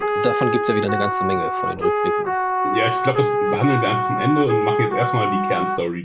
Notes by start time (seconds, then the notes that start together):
0.00 G#4
0.87 F#4
1.81 G#4
2.25 F#4
3.14 G#4
3.60 F#4
4.47 G#4
4.91 F#4